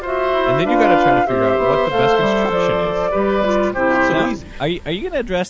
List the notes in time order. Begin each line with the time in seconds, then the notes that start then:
0.00 F4 F#4 C5 E5
0.32 E4
0.63 D4 F4 B4 F5
1.26 C4 G4 C5 E5
1.57 B3
1.89 A3 A4 F5
2.17 G3 E5
2.49 F3 D5
3.10 G3 G4 B4
3.43 F4
3.73 C3 E4 G4 C5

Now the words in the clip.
and then you got to try to figure out what the best construction is. That's not so Now, easy. Are you, are you going to address